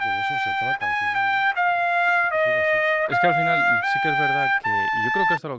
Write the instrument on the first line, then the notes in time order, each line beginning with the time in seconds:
trumpet
0.00 G5
0.80 G#5
1.14 G5
1.55 F5
2.30 D#5
3.10 F5
3.82 G5
4.63 A5